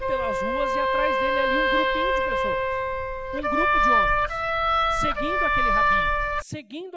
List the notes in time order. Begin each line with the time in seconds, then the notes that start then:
0.00 C5
3.42 D5
4.29 E5
5.15 D5